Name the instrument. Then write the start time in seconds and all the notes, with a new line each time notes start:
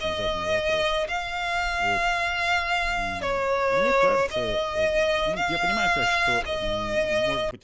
violin
0.00 D#5
1.08 F5
3.21 C#5
4.30 D#5
5.36 F5
6.45 D#5